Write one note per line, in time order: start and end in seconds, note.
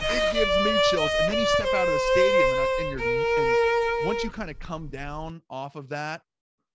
0.00 0.33 D#5
0.34 0.97 D5
0.97 1.29 D#5
1.31 1.63 D5
1.63 2.95 C5
2.98 4.29 A#4